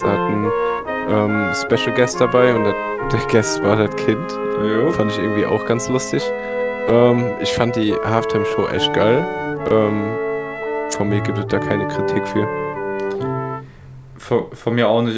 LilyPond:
<<
  \new Staff \with { instrumentName = "trumpet" } { \time 4/4 \tempo 4 = 141 c''4 cis''4 dis''8 f''16 fis''16 f''4 | dis''4 cis''4 c''4 ais'4~ | ais'4 gis'2 dis''4~ | dis''4. e''2~ e''8~ |
e''2~ e''8 cis''4.~ | cis''8 fis''2 e''4.~ | e''2. d''4 | b'4 c''4 b'4 a'4 | }
  \new Staff \with { instrumentName = "horn" } { \time 4/4 a'4 ais'4 gis'2~ | gis'4. ais'4 gis'4. | g'4 gis'2.~ | gis'2~ gis'8 b'4.~ |
b'2~ b'8 a'4.~ | a'1~ | a'2~ a'8 g'8 fis'4 | g'4 a'4 g'2 | }
  \new Staff \with { instrumentName = "trombone" } { \time 4/4 f'2 dis'4 cis'4 | dis'4 f'8 dis'4. f'4 | dis'8 cis'8 c'2.~ | c'2~ c'8 b4.~ |
b2~ b8 e'4.~ | e'8 d'2 cis'4.~ | cis'4 d'4 cis'4 d'4~ | d'2. e'4 | }
  \new Staff \with { instrumentName = "tuba" } { \time 4/4 f4 ais4 c'4 cis'4 | c'4 f8 g8 gis4 cis4 | dis4 gis2.~ | gis1~ |
gis2~ gis8 a4.~ | a8 d8 e8 fis8 d8 a4.~ | a2 a,4 d4 | g4 fis4 g4 c4 | }
>>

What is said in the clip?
sie hat einen ähm, Special Guest dabei und dat, der Guest war das Kind. Jo. Fand ich irgendwie auch ganz lustig. Ähm, ich fand die Halftime-Show echt geil. Ähm, von mir gibt es da keine Kritik für. Von, von mir auch nicht.